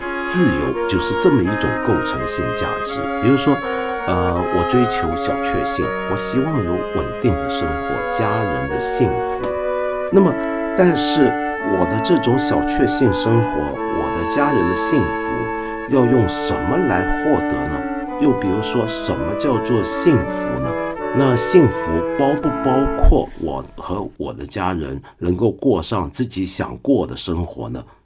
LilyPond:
<<
  \new Staff \with { instrumentName = "flute" } { \time 4/4 \tempo 4 = 83 cis''2 dis''2 | f''4 fis''4 gis''8 fis''8 f''4 | dis''2 f''2 | fis''4 d''4 e''4 fis''4 |
a''4 fis''4 gis''4 a''4~ | a''2 fis''2~ | fis''2 e''8 d''8 cis''4 | d''4 cis''8 b'4. a'4 | }
  \new Staff \with { instrumentName = "oboe" } { \time 4/4 gis'4 ais'4 gis'8 ais'8 c''4 | cis''2 dis''4 cis''4~ | cis''4 c''4 cis''2~ | cis''4 b'4 a'2~ |
a'2 b'4 cis''4~ | cis''2 a'2~ | a'4 b'2 a'4~ | a'8 gis'8 a'4. gis'8 e'4 | }
  \new Staff \with { instrumentName = "clarinet" } { \time 4/4 f'2 dis'4 gis'4~ | gis'4 ais'4 gis'2 | ais'4 gis'2. | fis'2 e'4 d'4 |
a4 d'2 e'4~ | e'2 d'2~ | d'2 e'2 | d'8 e'8 fis'4 e'8. d'16 cis'4 | }
  \new Staff \with { instrumentName = "bassoon" } { \time 4/4 cis'8 c'8 ais4 c'4 gis4 | cis'4 c'8 ais8 c'4 cis'4 | fis4 gis4 cis'4 b4 | ais4 b4 cis'4 d'4 |
cis'4 d'4 b4 a4~ | a2 d2 | d'8 cis'8 b8 a8 gis4 a8 cis'8 | fis8 e8 d4 e4 a,4 | }
>>